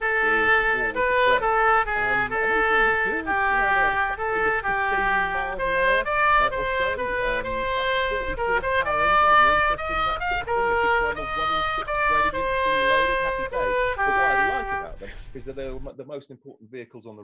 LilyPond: \new Staff \with { instrumentName = "oboe" } { \time 4/4 \tempo 4 = 129 a'2 b'4 a'4 | gis'4 a'2 g'4~ | g'4 a'4 g'2 | c''4 d''4 c''4 b'4 |
c''2 ais'8 c''8 d''4~ | d''4 dis''4 f''8 ais'4. | dis''4. d''4 c''4.~ | c''4 b'4 g'2 | }